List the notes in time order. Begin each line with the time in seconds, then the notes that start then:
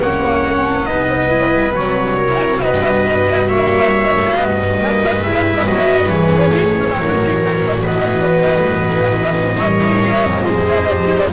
0.00 A#3 C#4 C#5 F#5
0.85 B3 D#4 B4 D#5
1.29 E4
1.74 F#3 F#4 C#5
2.16 A#4
2.61 B3 B4 D#5
3.47 A#3 C#5 E5
4.35 B3 B4 D#5
4.79 A#3
5.22 G#3 E4 E5
5.66 F#3 F#4 D#5
6.09 E3 G#4 C#5
6.95 F#3 F#4 A#4
7.82 B3 B4 D#5
9.56 G3 A#4 C#5
10.44 G#3 G#4 C5
10.86 G4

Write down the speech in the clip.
Alléluia. Est-ce que tu peux pousser? Est-ce qu'on peut sauter? Est-ce qu'on peut sauter? Est-ce que tu peux sauter au rythme de la musique? Est-ce que tu peux sauter? Est-ce que tu peux crier, pousser les cris de